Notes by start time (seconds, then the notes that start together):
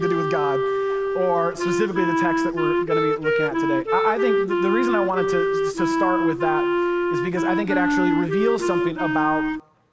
0.00 G4
1.57 F4
1.93 E4
2.54 F4
2.86 A4
3.22 A#4
3.51 E4
3.85 A4
4.15 G4
4.47 F4
5.13 G4
5.74 E4
6.37 F4
7.33 E4
7.66 D4
8.27 G4
8.59 F4
8.95 D#4